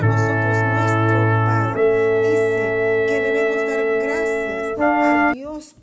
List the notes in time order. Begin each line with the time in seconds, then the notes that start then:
0.00 A2 C#4 E4 A4
1.74 A3 A4 E5
4.76 D4 F5